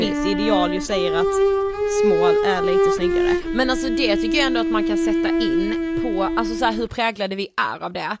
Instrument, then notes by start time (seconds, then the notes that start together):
viola
0.00 D4
0.89 G4
1.73 G#4
2.55 G4
2.99 F4
3.43 E4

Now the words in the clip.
mitt ideal ju säger att small är lite snyggare. Men alltså det tycker jag ändå att man kan sätta in på, alltså så här, hur präglade vi är av det.